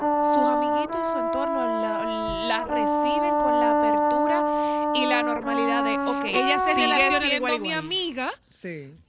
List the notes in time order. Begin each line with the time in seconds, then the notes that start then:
0.00 D4
0.88 E4
2.68 D4
5.41 C#4
6.33 F#4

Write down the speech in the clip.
sus amiguitos y su entorno la, la reciben con la apertura y la normalidad de, ok, Ella se sigue relaciona siendo igual mi igual. amiga, Sí,